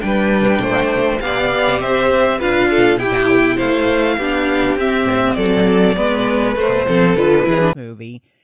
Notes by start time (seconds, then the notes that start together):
0.00 G3 D4 B4 G5
0.59 A3 C5
1.20 B3 G4 D5 F5
1.81 C4 C5 E5
2.38 D4 F4 B4 F5
2.70 A4
2.97 E4 G4 G5
3.56 A3 C5 F5
4.17 B3 D4 G4
4.76 C4 E5
5.34 F#3 A4 D5
5.95 G#3 B3 B4
6.55 A3 C5
6.87 F3 C4 A4
7.15 D3 F4 B4
7.43 E3 E4 G#4
7.61 D4